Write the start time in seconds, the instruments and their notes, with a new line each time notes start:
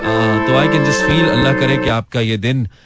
0.00 bassoon A3, clarinet E4, oboe A4, flute C5
0.50 bassoon G3
0.96 bassoon F#3, clarinet D#4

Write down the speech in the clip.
तो I can just feel Allah करे कि आपका ये दिन